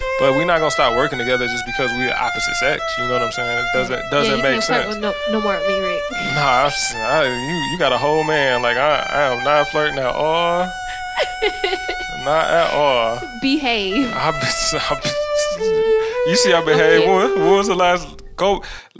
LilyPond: \new Staff \with { instrumentName = "violin" } { \time 4/4 \tempo 4 = 108 c''4 e''4 fis''4 g''4 | f''4 e''4 f''4 e''4~ | e''4 d''2 f''4 | g''8 a''8 ais''4 a''2 |
g''2 fis''2~ | fis''1~ | fis''4 e''2 d''4 | a'4 b'4 a'4 g'4 | }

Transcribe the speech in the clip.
but we're not gonna start working together just because we're opposite sex. You know what I'm saying? It doesn't doesn't yeah, make sense. no, no more with me, Rick. Nah, I, I, you you got a whole man. Like I I am not flirting at all. not at all. Behave. I, I, you see, I behave. Okay. When, when was the last go?